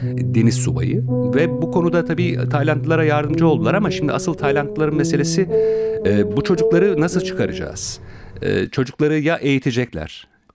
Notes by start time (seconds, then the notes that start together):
0.00 B2
1.08 B3
2.17 B2
3.28 E3
3.83 F#3
4.40 G#3
4.91 E3
5.48 A3
6.00 G#3
6.55 A3
7.11 F#3